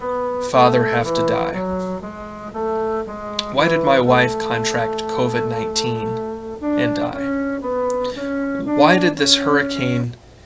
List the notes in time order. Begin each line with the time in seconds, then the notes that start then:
0.00 B3
0.53 A3
1.03 E3
1.53 F#3
2.01 G#3
2.53 A3
3.06 G#3
3.56 E3
4.04 A3
6.60 D4
7.12 C#4
7.61 B3
8.15 C#4
8.64 D4
9.15 C#4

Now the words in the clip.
father have to die? Why did my wife contract COVID 19 and die? Why did this hurricane